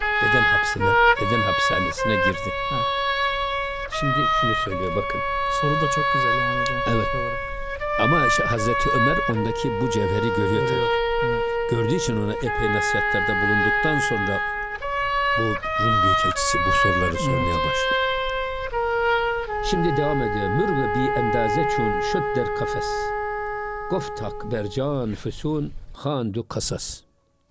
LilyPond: \new Staff \with { instrumentName = "oboe" } { \time 4/4 \tempo 4 = 77 gis'4 ais'8 cis''4 c''8 cis''4~ | cis''4 dis''4 cis''2~ | cis''2 d''4 cis''4 | ais'1 |
gis'2. cis''4 | dis''4 cis''4 c''2 | ais'4 gis'2.~ | gis'1 | }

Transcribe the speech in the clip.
beden hapsine, beden hapishanesine girdi. Evet. Şimdi şunu söylüyor bakın. Soru da çok güzel yani hocam. Evet. Şey olarak. Ama Hazreti Ömer ondaki bu cevheri görüyor, görüyor. tabii. Evet. Gördüğü için ona epey nasihatlarda bulunduktan sonra bu Rum Büyükelçisi bu soruları sormaya evet. başlıyor. Şimdi devam ediyor. Mürgü bi endaze çun şudder kafes. Goftak bercan füsun handu kasas.